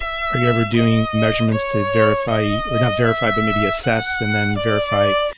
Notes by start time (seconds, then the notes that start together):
0.00 E5
0.75 D#5
1.52 C#5
2.28 D#5
3.04 E5
3.83 F#5
4.55 D5